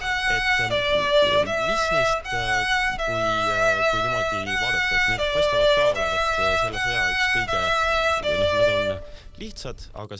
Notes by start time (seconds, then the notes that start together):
0.00 F#5
0.70 D5
1.46 E5
2.24 F#5
2.98 E5
4.46 F#5
5.18 D5
5.95 E5
6.73 F#5
7.47 E5
8.23 D5